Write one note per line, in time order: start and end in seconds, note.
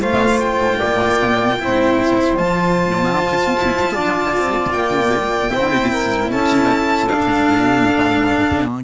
0.00 0.80 A3
0.00 1.59 F4
0.00 0.77 C5
0.00 0.39 F5
0.39 2.37 G5
0.77 1.60 A#3
0.77 1.56 D5
1.59 2.37 C4
1.59 2.37 E4
1.59 3.93 C5
2.37 3.16 F3
2.37 5.49 F4
2.37 4.72 A5
3.16 3.55 F4
3.57 3.96 E4
3.93 4.36 D4
3.93 5.51 D5
4.37 4.73 C4
4.72 5.52 A#3
4.72 6.30 G5
5.49 6.30 C4
5.49 7.07 E4
5.49 5.90 C5
5.90 6.29 A#4
6.29 7.09 C#4
6.29 8.66 A4
6.29 7.08 A5
7.08 8.68 D4
7.08 8.66 F5